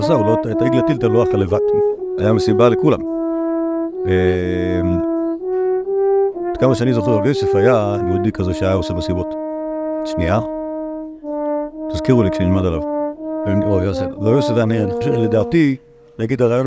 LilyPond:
\new Staff \with { instrumentName = "horn" } { \time 4/4 \tempo 4 = 123 dis'4 e'4 fis'4 gis'4 | fis'2 e'2 | fis'4 e'2 fis'4 | g'4 f'8 e'8 d'4 g'4 |
f'4 dis'2.~ | dis'2. d'4 | dis'2 d'4 dis'4~ | dis'8 c'8 d'4 ais2 | }